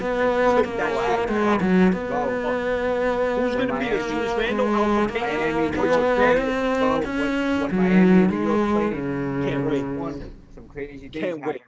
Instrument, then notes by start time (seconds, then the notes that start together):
cello
0.00 B3
0.64 A#3
1.28 G#3
1.60 F#3
1.92 B3
3.81 A#3
4.48 G#3
5.09 A#3
5.75 B3
6.37 C4
7.05 C#4
7.71 F#3
8.29 G#3
8.92 C#3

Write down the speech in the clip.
and clip you know that what shit. happened, bro. Bro, Who's When gonna beat us? Miami- Julius Randle, Alpha when Payne? Miami and New RJ York Barrett? play, bro. When when Miami and New York play, Can't wait. One, some crazy things Can't happen, wait.